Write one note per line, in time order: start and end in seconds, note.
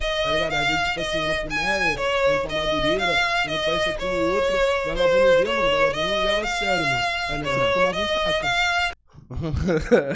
0.00 0.50 D#5
0.50 0.97 F5
0.97 1.47 D#5
1.50 1.97 G#5
1.97 2.46 C#5
2.49 2.98 D#5
2.98 3.47 F5
3.47 3.97 D#5
3.99 4.95 C#5
4.95 5.44 C5
5.45 5.93 C#5
5.93 6.42 D#5
6.42 7.42 F5
7.44 7.92 C#5
7.92 8.42 D#5
8.42 8.91 F5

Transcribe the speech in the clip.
tá ligado? Às vezes, tipo assim, indo pro Meia, indo pra Madureira, indo pra esse, aquilo, outro. Vagabundo vê, mano, vagabundo não leva a sério, mano. Aí nessa É. que tomava um taca.